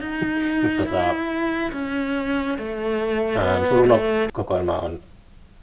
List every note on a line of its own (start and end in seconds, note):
0.00 0.85 D#4
0.85 1.71 E4
1.72 2.58 C#4
2.58 3.41 A3
3.41 3.83 B3
3.86 4.29 A3